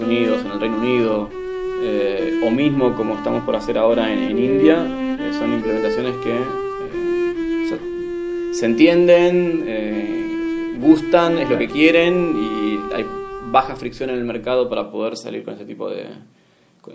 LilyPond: \new Staff \with { instrumentName = "viola" } { \time 4/4 \tempo 4 = 139 b4 d'2 fis'4~ | fis'4 e'4 d'2~ | d'4 c'4 g4 c'4 | d'4 a'4 g'2 |
f'4 e'4 f'2~ | f'2. e'4~ | e'4 f'8 e'8 d'4 g'4~ | g'1 | }